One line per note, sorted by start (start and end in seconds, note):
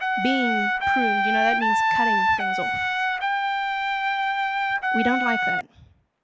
0.00 0.80 F#5
0.80 1.60 G5
1.60 2.39 A5
2.39 3.19 F#5
3.20 4.80 G5
4.82 5.61 F#5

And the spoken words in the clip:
being pruned. You know, that means cutting things off. We don't like that.